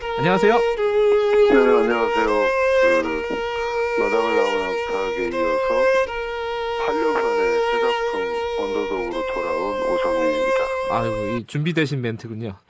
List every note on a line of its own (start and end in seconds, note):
0.00 0.76 A#4
0.76 1.90 G#4
1.90 2.27 A#4
2.27 3.02 C5
3.02 5.30 A#4
5.31 6.06 C5
6.06 9.10 A#4
9.11 11.39 C5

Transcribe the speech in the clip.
안녕하세요. 네, 안녕하세요. 그 마당을 나온 암탉에 이어서 8년 만에 새 작품 언더독으로 돌아온 오성윤입니다. 아이고, 이 준비되신 멘트군요.